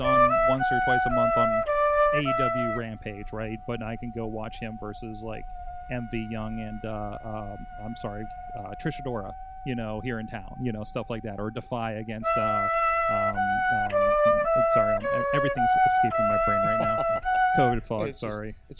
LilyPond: \new Staff \with { instrumentName = "flute" } { \time 4/4 \tempo 4 = 108 d''8 e''8 fis''4 e''4 d''4 | e''4 fis''2.~ | fis''1~ | fis''1~ |
fis''1~ | fis''2 e''2 | fis''4 d''4 e''4 cis''4 | fis''4 e''2 fis''4 | }